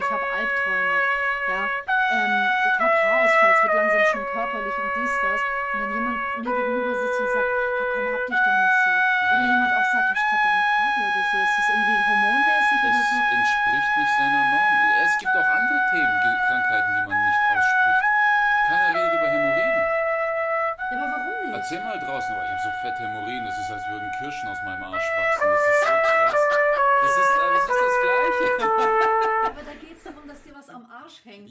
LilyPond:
\new Staff \with { instrumentName = "trumpet" } { \time 4/4 \tempo 4 = 65 cis''2 fis''4 e''4 | dis''8 cis''2~ cis''8 b'4~ | b'4 fis''2 gis''4~ | gis''1~ |
gis''8 fis''2 gis''8 fis''8 gis''8~ | gis''8 e''2 fis''4.~ | fis''2. e''8 d''8 | e''8 d''8 cis''4 b'4 a'4 | }